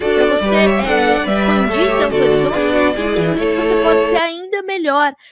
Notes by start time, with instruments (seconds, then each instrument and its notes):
0.00 cello D4, viola F#4, violin A4 D5
0.40 cello G3, viola G4, violin B4
0.62 violin C#5 E5
0.84 cello D4, viola A4, violin D5 F#5
1.23 cello G3, viola B4, violin E5
1.68 cello A3, viola A4, violin C#5
1.89 viola G4
2.09 cello D3, viola F#4, violin A4 D5
2.53 cello B3, viola D4, violin G#4
2.72 violin F#4
2.95 cello G#3, viola E4, violin G#4
3.17 cello E3
3.37 cello A3, violin A4 C#5